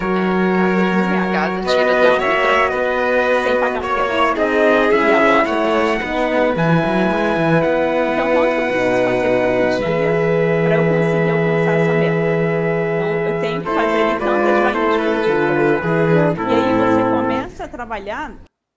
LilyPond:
<<
  \new Staff \with { instrumentName = "trumpet" } { \time 4/4 \tempo 4 = 110 cis''2. dis''4 | e''4 dis''2 cis''4 | dis''4 e''4 fis''2 | gis''2 fis''2~ |
fis''2 e''2~ | e''1~ | e''4 c''4 d''4 c''8 b'8~ | b'2 a'2 | }
  \new Staff \with { instrumentName = "violin" } { \time 4/4 ais'2. b'4 | cis''4 b'2 cis''4 | gis'2 cis''4 b'4~ | b'1~ |
b'1~ | b'1~ | b'4 a'4 b'4 a'4~ | a'4 gis'4 e'2 | }
  \new Staff \with { instrumentName = "horn" } { \time 4/4 fis'1~ | fis'2.~ fis'8 e'8 | dis'4 e'2 dis'4 | e'1 |
dis'2 gis'2~ | gis'1~ | gis'4 e'4 f'4 e'4 | f'4 e'8 d'8 c'2 | }
  \new Staff \with { instrumentName = "cello" } { \time 4/4 fis2. b4 | ais4 b2 ais4 | c'4 cis'4 a4 b4 | e8 fis8 gis8 e8 b2 |
b,2 e2~ | e1~ | e4 a4 gis4 a4 | d4 e4 a,2 | }
>>